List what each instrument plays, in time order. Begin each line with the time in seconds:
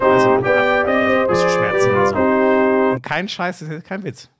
0.00 tuba C4, trombone D#4, horn G4, trumpet C5
0.42 tuba B3, trombone G4, horn D5, trumpet G5
0.85 tuba C4, trumpet D#5
1.07 horn C5
1.27 tuba F3, trombone G#4, trumpet D5
1.70 tuba G3, trombone G4, horn B4
1.94 trombone F4
2.13 tuba C4, trombone D#4, horn G4, trumpet C5